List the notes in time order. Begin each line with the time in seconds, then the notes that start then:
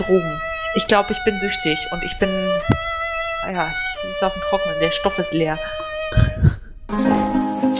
0.00 E5
0.87 F#5
2.20 D5
2.62 E5
3.54 F#5
3.96 D5
5.53 D#5